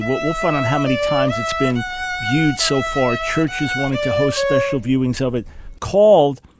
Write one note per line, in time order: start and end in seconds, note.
0.00 0.85 E5
0.85 1.29 D5
1.29 1.72 E5
1.75 2.58 F#5
2.58 3.46 E5
3.48 3.91 F#5
3.93 4.35 D5
4.35 4.78 C#5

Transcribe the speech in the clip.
We'll, we'll find out how many times it's been viewed so far. Churches wanted to host special viewings of it, called